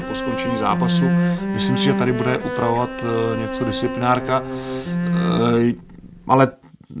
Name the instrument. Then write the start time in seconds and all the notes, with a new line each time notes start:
cello
0.00 C4
0.69 F3
1.37 G3
2.07 A3
2.40 B3
2.77 C4
4.15 C3
4.84 F3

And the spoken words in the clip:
po skončení zápasu. Myslím si, že tady bude upravovat něco disciplinárka, ale